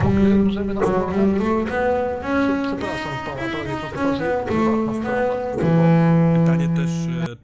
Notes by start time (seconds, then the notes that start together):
0.00 G3
0.84 F#3
1.11 G3
1.39 A3
1.68 B3
2.22 C#4
2.80 D#4
3.37 E4
3.65 D#4
3.95 C#4
4.19 B3
4.49 A3
5.03 B3
5.61 E3